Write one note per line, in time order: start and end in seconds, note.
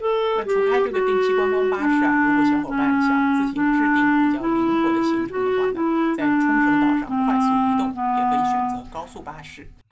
0.00 0.44 A4
0.45 0.89 G4
0.90 1.77 F#4
1.77 2.66 D4
2.66 3.53 C#4
3.53 4.39 D4
4.39 5.27 E4
5.29 5.73 F#4
5.73 6.17 E4
6.17 7.05 D4
7.05 7.93 C4
7.93 8.81 B3